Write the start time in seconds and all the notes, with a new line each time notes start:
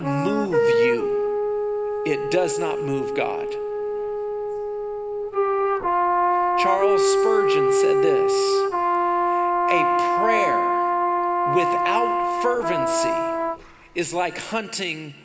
0.00 C#4
0.51 A#4
0.98 G#4
5.32 G4
5.82 F4
6.79 G4
8.71 F4
12.61 E4